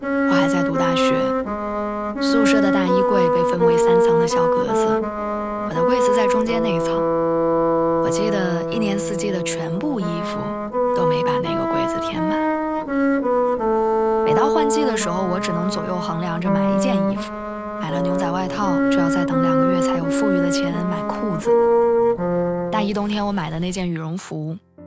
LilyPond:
\new Staff \with { instrumentName = "bassoon" } { \time 4/4 \tempo 4 = 84 cis'4 c'4 gis4 cis'4 | b4 ais4 b8 a8 gis4 | b4 e2.~ | e2 gis4 b4 |
e'4 dis'4 cis'8 b8 a4~ | a4 gis2 g4 | gis4 cis4 cis'4 c'4 | cis'4 gis4 ais4 f4 | }